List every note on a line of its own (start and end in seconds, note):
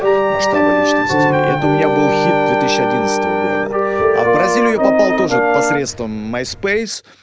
0.00 0.52 G3
0.00 1.05 G4
0.00 1.05 D5
0.00 0.54 A#5
0.52 1.05 D4
0.52 1.32 A5
1.07 1.60 D3
1.07 1.59 F#4
1.07 1.60 C5
1.32 3.69 G5
1.59 3.97 G3
1.59 3.69 D4
1.59 5.02 A#4
3.71 4.23 G4
3.71 4.76 D5
3.99 4.23 A3
4.23 4.76 A#3
4.23 4.74 F4
4.74 5.28 C4
4.74 5.27 D#4
4.74 5.29 D#5
5.02 5.28 A4
5.27 5.81 A#3
5.27 5.80 D4
5.27 5.82 A#4
5.27 5.83 F5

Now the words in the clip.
масштаба личности. И это у меня был хит 2011 года. А в Бразилию я попал тоже посредством MySpace,